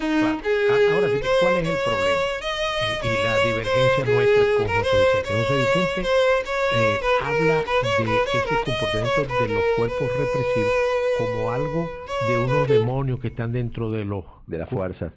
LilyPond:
\new Staff \with { instrumentName = "violin" } { \time 4/4 \tempo 4 = 149 dis'4 gis'2 c''4 | cis''2 dis''4. cis''8~ | cis''4 c''4 gis'4. ais'8 | c''4 cis''2 c''4 |
cis''4. b'8 ais'4 b'8 cis''8 | b'8 cis''8 ais'8 dis''4 cis''8 b'8 ais'8~ | ais'8 b'2.~ b'8~ | b'2 cis''4 b'8 a'8 | }